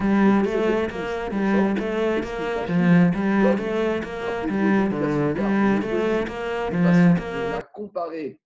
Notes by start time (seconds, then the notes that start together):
0.00 G3
0.45 A3
0.90 A#3
1.31 G3
1.79 A3
2.23 A#3
2.67 F3
3.14 G3
3.57 A3
4.03 A#3
4.49 G3
4.91 D3
5.37 G3
5.81 A3
6.27 A#3
6.72 F3
7.18 A#3